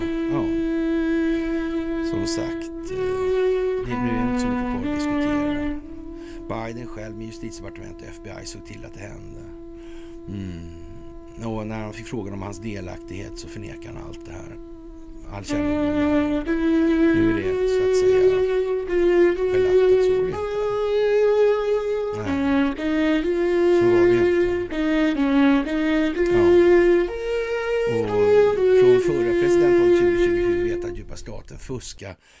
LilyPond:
\new Staff \with { instrumentName = "viola" } { \time 4/4 \tempo 4 = 62 e'2. fis'4 | b4 d'4 e'2~ | e'1~ | e'1 |
d'4 e'4 fis'4. f'8 | fis'4 gis'2 cis'8 dis'8 | f'4. dis'8 cis'8 dis'8 f'4 | ais'4 gis'8 fis'8 f'2 | }